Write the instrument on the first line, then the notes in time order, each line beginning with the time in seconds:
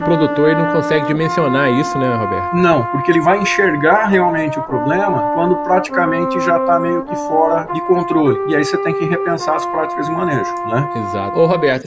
trombone
0.00 D4
1.18 F4
4.10 D#4
4.71 D4
5.88 C4
7.05 D4
7.67 F4
8.24 G4
9.39 F4